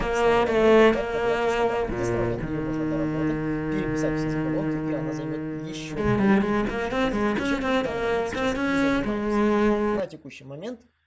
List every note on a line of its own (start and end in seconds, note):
0.00 0.47 A#3
0.47 0.94 A3
0.94 1.89 A#3
1.90 2.37 A#2
2.41 5.97 D#3
5.97 6.18 G#3
6.18 6.41 G3
6.41 6.65 G#3
6.69 6.91 A#3
6.91 7.12 C4
7.12 7.35 G#3
7.38 7.61 C#4
7.61 7.84 C4
7.84 8.32 A#3
8.34 8.55 C4
8.55 9.03 C#4
9.04 9.99 G#3